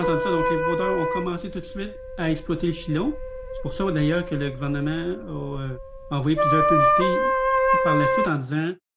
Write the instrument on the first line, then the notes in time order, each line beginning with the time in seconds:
flute
0.00 B4
1.26 C5
6.36 D5
7.00 C5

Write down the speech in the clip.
entendu ça. Donc, les fraudeurs ont commencé tout de suite à exploiter le filon. C'est pour ça d'ailleurs que le gouvernement a euh, envoyé plusieurs publicités par la suite en disant